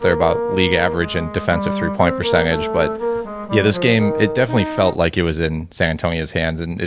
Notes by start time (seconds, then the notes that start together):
0.00 A#3
0.98 G#3
1.49 G3
1.97 C4
2.22 A#3
2.49 A3
2.98 A#3
3.24 G#3
3.48 G3
3.72 F3
3.97 D#3
4.47 D#4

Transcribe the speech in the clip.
They're about league average in defensive three point percentage, but yeah, this game it definitely felt like it was in San Antonio's hands, and it